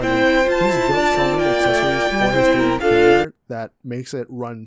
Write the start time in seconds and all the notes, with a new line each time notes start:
0.00 C4 E4 C5 G5
0.44 F4 A5
0.68 E4
0.91 D4 D5
1.15 C4
1.38 A#3 G5
1.66 A3
1.86 A#3
2.10 G3
2.32 C4 E4 C5
2.58 A#4
2.80 D4 F4 A4 F5